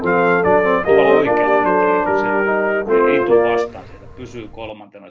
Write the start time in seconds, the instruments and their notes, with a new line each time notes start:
0.00 tuba F3, trombone C4, horn A4, trumpet F5
0.43 tuba F#3, trombone D4, trumpet D5
0.63 trombone C4
0.84 tuba G3, trombone A#3, horn G4, trumpet D#5
1.03 tuba A3, trombone C4
1.24 tuba A#3, trombone D4, horn F4, trumpet D5
1.43 horn G4
1.64 tuba F#3, horn A4, trumpet C5
2.05 tuba G3, horn G4, trumpet A#4
2.45 trombone D#4
2.86 tuba A3, trombone C4, horn F4, trumpet C5
3.26 trombone A#3, tuba A#3, trumpet D5